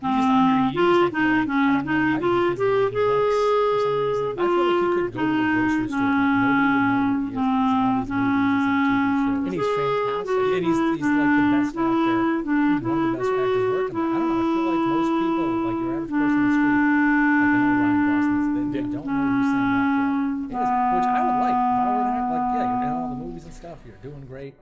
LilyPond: \new Staff \with { instrumentName = "clarinet" } { \time 4/4 \tempo 4 = 82 c'4 f'8 dis'8 cis'8 dis'8 f'8 g'8 | gis'2 f'4 dis'4 | cis'2 c'4 cis'4~ | cis'4 gis'4 fis'8 e'8 d'4 |
e'4 d'8 e'8 fis'4 e'4~ | e'2 d'2~ | d'2 cis'2 | b1 | }